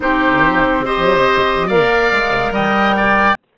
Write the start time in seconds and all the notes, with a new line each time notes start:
0.00 C4 D#4 G4 C5
0.85 G4 C5 D#5
1.67 A#3 A#4 D5 F5
2.11 G#3
2.51 G3 D#5 G5
2.96 D5